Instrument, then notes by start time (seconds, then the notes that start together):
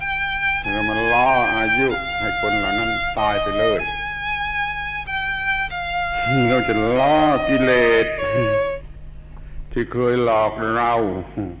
violin
0.00 G5
0.63 G#5
1.25 G5
1.90 F5
3.17 D#5
3.79 G#5
5.06 G5
5.70 F5
6.94 D#5
8.18 C#5